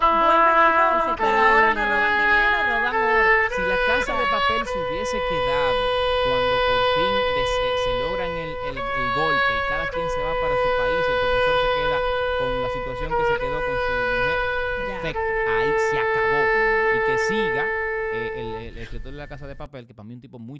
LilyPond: \new Staff \with { instrumentName = "oboe" } { \time 4/4 \tempo 4 = 103 e'2 a'4 gis'4~ | gis'4 a'4 b'4 cis''4 | b'1~ | b'2. cis''4~ |
cis''4 b'2.~ | b'2~ b'8 ais'8 b'4~ | b'2 a'2~ | a'1 | }